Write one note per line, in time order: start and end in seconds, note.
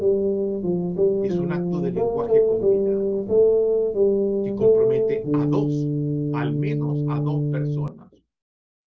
0.00 0.63 G3
0.63 0.96 F3
0.96 1.29 G3
1.29 1.95 F3
1.96 2.27 A#3
2.27 2.60 A3
2.61 3.27 G3
3.28 3.94 A3
3.94 4.59 G3
4.59 5.24 A3
5.24 7.88 D3